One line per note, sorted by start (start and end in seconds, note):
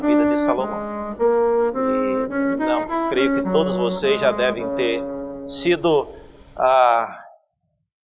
0.00 0.57 D4
0.57 1.15 G#3
1.18 1.72 A#3
1.72 2.29 C4
2.29 2.57 C#4
2.58 2.86 D#4
2.88 3.15 E4
3.15 3.43 C#4
3.44 4.01 F#3
4.01 4.56 G#3
4.56 5.70 C#3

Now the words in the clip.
vida de Salomão. E não creio que todos vocês já devem ter sido ah,